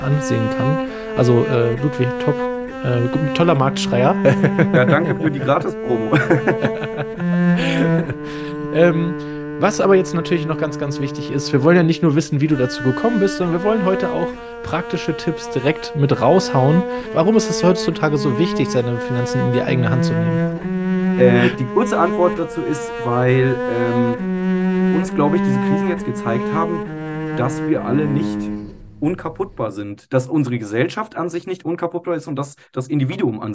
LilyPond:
\new Staff \with { instrumentName = "cello" } { \time 4/4 \tempo 4 = 67 c'4 a4 b4 c'4 | g2 a2 | f8 e8 d2.~ | d2 d'4 b4 |
ais2 b4 a4 | gis4 b4 e4 fis4 | gis4 ais4 b4 fis4 | g4 gis4 dis4 gis,4 | }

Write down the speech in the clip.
ansehen kann. Also äh, Ludwig, top. Äh, toller Marktschreier. ja, danke für die Gratis-Promo. ähm, was aber jetzt natürlich noch ganz, ganz wichtig ist, wir wollen ja nicht nur wissen, wie du dazu gekommen bist, sondern wir wollen heute auch praktische Tipps direkt mit raushauen. Warum ist es heutzutage so wichtig, seine Finanzen in die eigene Hand zu nehmen? Äh, die kurze Antwort dazu ist, weil ähm, uns, glaube ich, diese Krisen jetzt gezeigt haben, dass wir alle nicht unkaputtbar sind, dass unsere Gesellschaft an sich nicht unkaputtbar ist und dass das Individuum an